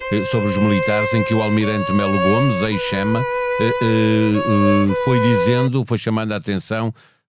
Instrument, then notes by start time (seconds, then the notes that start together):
violin
0.00 C5
1.60 C#5
2.70 B4
4.33 C#5
4.88 B4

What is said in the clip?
sobre os militares, em que o almirante Melo Gomes, ex-Chema, eh, eh, eh, foi dizendo, foi chamando a atenção